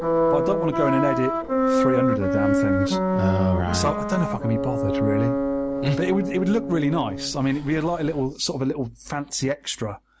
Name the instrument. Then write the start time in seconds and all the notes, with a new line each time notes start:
bassoon
0.00 E3
0.71 E4
1.47 C4
2.19 C#4
2.89 F#3
3.66 G#3
4.38 C#3